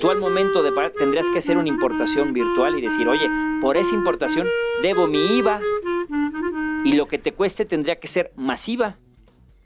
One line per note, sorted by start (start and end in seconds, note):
0.00 0.22 G#4
0.22 0.92 G4
0.93 1.16 G#4
1.17 1.41 F4
1.44 1.65 D4
1.65 1.77 D#4
1.77 1.87 F4
1.87 2.33 D#4
2.36 2.81 F4
2.81 3.71 D#4
3.71 4.18 F4
4.20 4.40 D#4
4.40 4.87 A#4
4.89 5.10 G#4
5.10 5.57 G4
5.58 5.81 G#4
5.82 6.05 F4
6.08 6.30 D4
6.30 6.41 D#4
6.41 6.51 F4
6.51 6.97 D#4